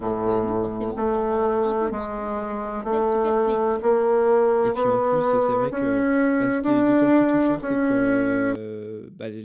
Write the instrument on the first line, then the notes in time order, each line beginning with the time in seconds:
bassoon
0.00 A2
0.96 A3
1.90 G#3
2.84 A3
3.82 A#3
4.74 B3
5.71 C#4
6.63 D4
7.61 C#4